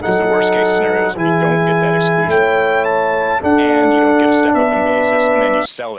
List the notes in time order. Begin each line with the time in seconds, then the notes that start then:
0.00 F#3 D#4 A4 F#5
1.14 E3 E4 G#4 G#5
2.26 A3 C#5 G5
2.84 A5
3.40 D4 A4 F#5
4.54 B3 B4 E5